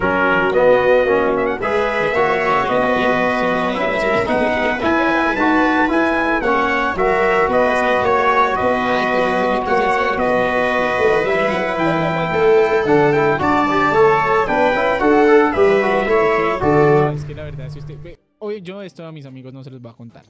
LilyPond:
<<
  \new Staff \with { instrumentName = "trumpet" } { \time 4/4 \tempo 4 = 112 ais'4 dis''4. e''16 fis''16 e''4~ | e''4 dis''2 e''4 | fis''4 gis''4 a''4 gis''4 | fis''4 e''4 dis''4 cis''4 |
dis''2 fis''4 dis''4~ | dis''4 e''8 fis''8 g''2 | fis''8 g''8 a''2 g''4 | fis''4 e''2 d''4 | }
  \new Staff \with { instrumentName = "viola" } { \time 4/4 fis'2. b'4 | cis''4 b'2~ b'8 ais'8 | b'1 | cis''4 ais'4 b'4 cis''4 |
b'2 cis''4 b'4~ | b'2. a'4~ | a'4 d''4 cis''4 b'4 | a'4 b'4 cis''4 a'4 | }
  \new Staff \with { instrumentName = "trombone" } { \time 4/4 cis'4 b4 cis'4 gis'4 | fis'2. e'4 | dis'4 e'4 fis'4 e'4 | cis'4 fis'2.~ |
fis'1~ | fis'4 e'2. | d'8 e'8 fis'8 g'8 a'4 d'8 e'8 | fis'8 a'8 g'8 fis'8 e'4 fis'4 | }
  \new Staff \with { instrumentName = "tuba" } { \time 4/4 fis4 b4 ais4 gis4 | ais4 b2 cis'4 | b4 e'4 dis'4 e'4 | ais4 fis4 b4 ais4 |
b2 ais4 b4~ | b8 a8 g8 fis8 e4 a4 | d4 d'4 a4 b8 cis'8 | d'4 g4 a4 d4 | }
>>